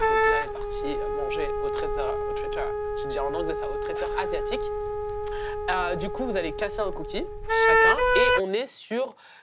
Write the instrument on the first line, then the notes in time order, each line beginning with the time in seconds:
oboe
0.00 A4
0.45 G#4
7.47 A4
7.97 B4